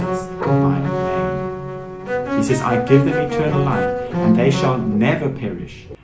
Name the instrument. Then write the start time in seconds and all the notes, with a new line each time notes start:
double bass
0.00 F#3
0.45 C#3
0.85 F#3
2.07 B3
2.26 C#4
2.48 D#4
2.67 B3
2.87 C#4
3.09 B3
3.28 A#3
3.50 F#3
3.71 B3
4.12 F3
4.52 F#3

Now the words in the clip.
us by name. He says, I give them eternal life, and they shall never perish.